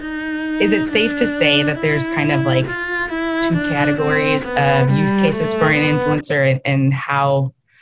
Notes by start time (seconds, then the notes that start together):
0.00 D#4
0.89 D4
1.75 E4
2.67 F4
3.09 E4
3.53 D4
3.97 C4
4.44 B3
4.88 G3
5.31 A3
5.73 B3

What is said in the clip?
is it safe to say that there's kind of like two categories of use cases for an influencer and, and how